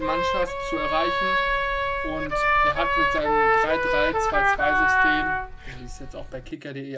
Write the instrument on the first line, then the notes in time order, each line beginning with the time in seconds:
oboe
0.00 C5
0.46 C#5
2.30 D5
2.74 C#5
3.23 A4
3.67 B4
4.13 A4
4.32 G4
4.58 F#4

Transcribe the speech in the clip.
Mannschaft zu erreichen und er hat mit seinem 3-3-2-2-System, so wie es jetzt auch bei kicker.de